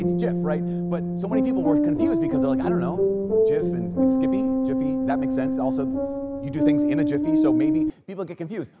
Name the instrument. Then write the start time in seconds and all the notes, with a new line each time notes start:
tuba
0.00 F3
1.31 C4
1.62 D4
1.98 E4
2.30 C4
2.63 F3
2.96 G3
3.29 A3
3.60 F3
3.96 C4
5.93 C#4
6.57 D4
7.23 D#4